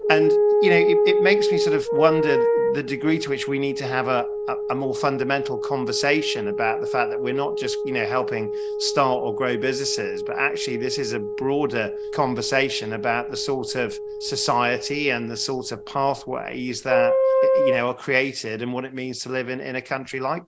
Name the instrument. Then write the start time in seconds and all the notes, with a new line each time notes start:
horn
0.00 G#4
1.85 A#4
2.82 G#4
16.87 C5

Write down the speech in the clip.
And, you know, it, it makes me sort of wonder the degree to which we need to have a, a, a more fundamental conversation about the fact that we're not just, you know, helping start or grow businesses, but actually this is a broader conversation about the sort of society and the sort of pathways that you know are created and what it means to live in, in a country like